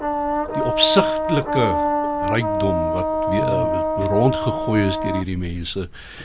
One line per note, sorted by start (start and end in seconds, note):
0.00 0.48 D4
0.48 1.44 D#4
1.45 2.39 D4
2.39 5.23 D#4